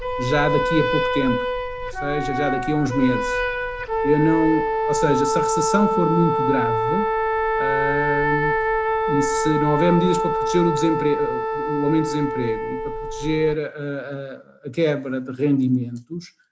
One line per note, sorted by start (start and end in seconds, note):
0.00 1.93 B4
1.93 2.89 F#4
2.89 3.86 B4
3.88 13.54 A4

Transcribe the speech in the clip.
já daqui a pouco tempo, ou seja, já daqui a uns meses. Eu não, ou seja, se a recessão for muito grave, uh, e se não houver medidas para proteger o, desemprego, o aumento do desemprego e para proteger a, a, a quebra de rendimentos,